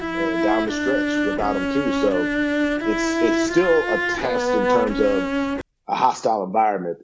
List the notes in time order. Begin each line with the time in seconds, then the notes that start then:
0.00 E4
0.68 D4
1.41 C#4
2.11 D4
2.80 E4
3.49 F4
4.20 B3
4.87 C#4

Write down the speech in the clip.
uh, down the stretch without him too. So it's it's still a test in terms of a hostile environment.